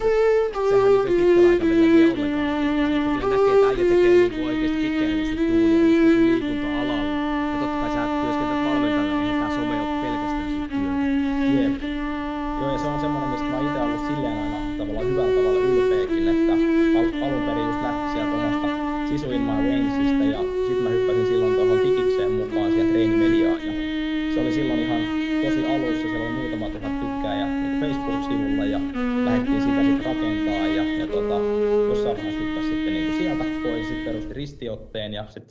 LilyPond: \new Staff \with { instrumentName = "viola" } { \time 4/4 \tempo 4 = 56 a'8 g'8 f'8 e'8 d'4 g'8 f'8 | dis'4 e'4 d'2~ | d'2 cis'4 d'4~ | d'2 fis'4 e'4 |
d'2 cis'4 fis'4~ | fis'4 e'4 dis'2~ | dis'4 cis'2 b8 cis'8 | dis'4 gis4 dis'2 | }